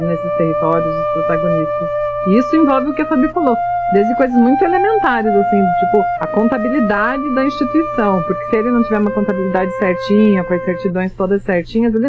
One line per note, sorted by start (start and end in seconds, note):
0.00 2.84 D5
2.84 3.32 D#5
3.33 4.28 F5
4.29 5.23 G5
5.23 6.18 F5
6.18 7.12 D#5
7.12 9.03 D5
9.04 10.94 C5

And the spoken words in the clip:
nesses territórios, os protagonistas. E isso envolve o que a Fabi falou desde coisas muito elementares, assim, tipo a contabilidade da instituição, porque se ele não tiver uma contabilidade certinha, com as certidões todas certinhas, ele